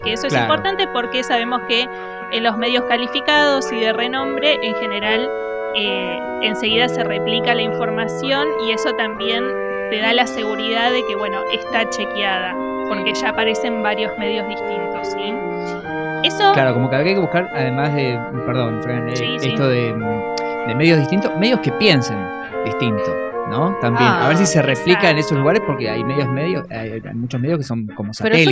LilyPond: <<
  \new Staff \with { instrumentName = "trumpet" } { \time 4/4 \tempo 4 = 72 cis''2. d''4~ | d''4 e''4 fis''2 | e''2 c''4 d''4 | e''4 c''4 d''4 c''4 |
f''2. g''4 | f''2 dis''2 | f''4 g''2 f''8 dis''8 | cis''4 dis''4 c''4 cis''4 | }
  \new Staff \with { instrumentName = "horn" } { \time 4/4 ais'2. b'4 | a'4 b'4 cis''4 b'8 fis'8 | gis'2 a'4 b'4 | c''2. g'4 |
c''4 ais'4 gis'4 ais'8 g'8 | c''4 ais'2.~ | ais'2. c''4 | ais'2 gis'2 | }
  \new Staff \with { instrumentName = "trombone" } { \time 4/4 fis'1~ | fis'4 e'2 dis'4 | b2 e'4 g'4~ | g'4. f'4. dis'4~ |
dis'4 d'2 dis'4~ | dis'4 d'4 g'2 | d'4 dis'4 cis'4 c'4 | f'4 dis'2 cis'4 | }
  \new Staff \with { instrumentName = "tuba" } { \time 4/4 fis2. b4 | fis4 gis4 a4 b4 | e2 a4 g4 | c'4 a4 b4 c'4 |
a4 ais8 gis8 g8 f8 dis4 | gis4 ais4 dis2 | ais4 dis'4 ais4 a4 | ais8 gis8 g4 gis8 g8 f4 | }
>>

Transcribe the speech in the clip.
Que eso es Claro. importante porque sabemos que en los medios calificados y de renombre, en general, eh, enseguida se replica la información y eso también te da la seguridad de que, bueno, está chequeada, porque ya aparecen varios medios distintos, ¿sí? Eso, Claro, como que habría que buscar, además de, perdón, Fran, eh, Sí, esto de, de medios distintos, medios que piensen distinto, ¿no? También, a ver si Ah, se replica en esos lugares, porque hay medios, medios, hay, hay muchos medios que son como Pero satélites.